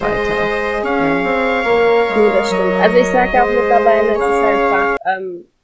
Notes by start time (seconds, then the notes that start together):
0.00 G#3 G#4 C5 D#5
0.82 C#4 C#5 F5
1.23 C4
1.64 A#3 A#4
2.08 G#3
2.49 F#3 D#5
3.32 G#3 G#4 C5
4.15 C#3 C#5 F5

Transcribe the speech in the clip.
weiter. Ja, so. Nee, das stimmt. Also ich sage ja auch mittlerweile, es ist einfach ähm,